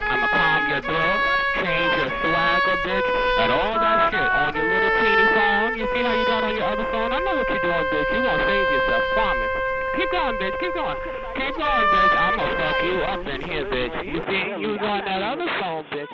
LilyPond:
\new Staff \with { instrumentName = "oboe" } { \time 4/4 \tempo 4 = 145 gis'2 cis''2 | c''4 cis''2 b'4~ | b'4 e'4 fis'4 a'4~ | a'2 b'2 |
c''1~ | c''1~ | c''1 | d''2 c''2 | }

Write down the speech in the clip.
I'ma calm your throat, change your swagger, bitch, and all that shit on your little teeny phone. You see how you got on your other phone? I know what you're doing, bitch. You gonna save yourself, promise. Keep going, bitch. Keep going. Keep going, bitch. I'm gonna fuck you up in here, bitch. You see, you was on that other phone, bitch.